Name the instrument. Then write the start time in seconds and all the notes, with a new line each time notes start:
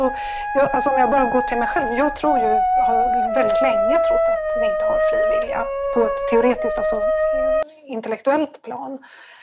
flute
0.00 G#5
2.20 F#5
3.26 E5
4.35 D#5
5.45 C#5
6.54 D#5